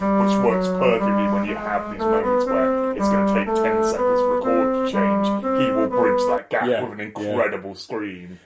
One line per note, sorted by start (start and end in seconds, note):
0.00 0.48 G3
0.48 0.97 F#3
0.98 1.46 G3
1.46 1.95 G#3
1.98 2.22 A3
2.22 2.45 B3
2.45 2.94 C4
2.98 3.45 G3
3.45 3.94 A3
3.96 4.42 B3
4.42 4.91 C4
4.92 5.41 G3
5.41 5.89 C4
5.89 6.38 B3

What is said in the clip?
which works perfectly when you have these moments where it's going to take 10 seconds for a chord to change. He will bridge that gap Yeah, with an incredible scream.